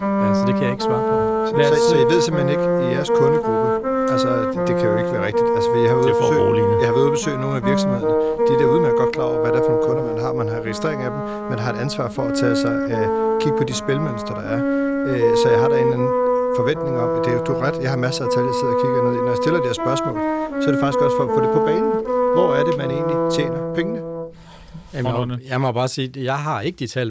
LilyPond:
\new Staff \with { instrumentName = "bassoon" } { \time 4/4 \tempo 4 = 79 g4 a4 ais4 f4 | ais8 a8 c'4 f4 ais4~ | ais4. gis8 g8 dis8 ais4 | dis2 gis2 |
cis'4 a4 gis4 cis'4 | ais4 b4 e2 | b2 e'8 dis'8 cis'8 b8 | a4 b4 e2 | }